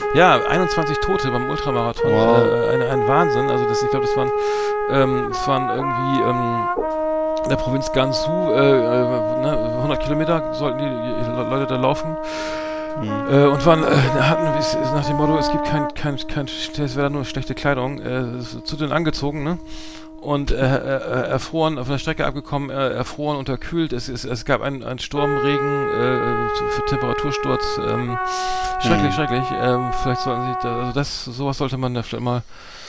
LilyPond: \new Staff \with { instrumentName = "trombone" } { \time 4/4 \tempo 4 = 62 gis'2 ais'4 gis'4~ | gis'4. fis'8 f'4 dis'4~ | dis'1~ | dis'4. cis'4 dis'4 d'8~ |
d'8 dis'2.~ dis'8~ | dis'1~ | dis'2 gis'2~ | gis'4 fis'2. | }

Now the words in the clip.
Ja, 21 Tote beim Ultramarathon. Wow. Äh, ein, ein Wahnsinn. Also das, ich glaube, das waren, ähm, das waren irgendwie ähm, in der Provinz Gansu, äh, äh, ne, 100 Kilometer sollten die Le- Leute da laufen. Mhm. Äh, und waren, äh, hatten, wie es- nach dem Motto, es gibt kein, kein, kein, es wäre nur schlechte Kleidung, äh, zu dünn angezogen, ne? Und äh, äh, erfroren, auf der Strecke abgekommen, äh, erfroren, unterkühlt. Es, es, es gab einen, einen Sturm, Regen, äh, Temperatursturz. Ähm, schrecklich, Mhm. schrecklich. Ähm, vielleicht sollten Sie, da, also das, sowas sollte man da vielleicht mal